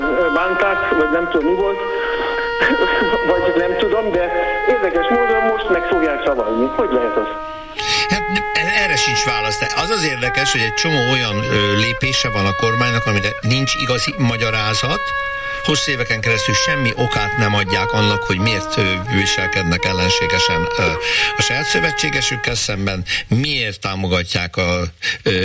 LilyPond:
\new Staff \with { instrumentName = "oboe" } { \time 4/4 \tempo 4 = 85 f'2 ais'2~ | ais'2 gis'4 g'4 | f'4 dis'2 gis'4~ | gis'2~ gis'8 g'8 gis'4 |
c''4 cis''2 dis''4 | cis''2. c''4 | gis'4 ais'4 dis'4 gis'4 | ais'2 gis'2 | }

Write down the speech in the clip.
bánták, vagy nem tudom mi volt, vagy nem tudom, de érdekes módon most meg fogják szavazni. Hogy lehet az? Hát erre sincs válasz. De az az érdekes, hogy egy csomó olyan lépése van a kormánynak, amire nincs igazi magyarázat, hosszú éveken keresztül semmi okát nem adják annak, hogy miért viselkednek ellenségesen a saját szövetségesükkel szemben, miért támogatják a